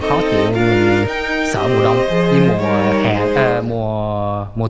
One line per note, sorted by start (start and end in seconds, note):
0.00 0.52 C4
0.00 0.52 D#4
0.00 0.52 A4
0.00 0.53 D#5
0.52 1.06 D4
0.52 1.04 F4
0.52 1.58 A#4
0.52 1.06 F5
1.05 1.55 D#4
1.05 1.55 G5
1.55 2.08 C4
1.55 2.07 G4
1.55 2.62 C5
1.55 2.57 D#5
2.08 2.58 F3
2.08 2.60 G#4
2.57 3.10 G3
2.57 3.64 D#4
2.57 3.14 A#4
2.57 3.10 C#5
3.13 3.67 G#3
3.13 3.67 G#4
3.13 3.65 C5